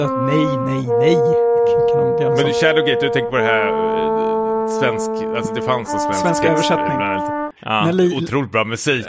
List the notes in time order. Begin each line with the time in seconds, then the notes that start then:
0.00 C4
0.83 A#3
3.33 A3
5.86 D4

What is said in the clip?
att, nej, nej, nej. Kan de göra Men du, sånt? Shadowgate, du tänker på det här eh, svensk, alltså det fanns en svensk Svensk text översättning. ibland. Ja, li- otroligt bra musik.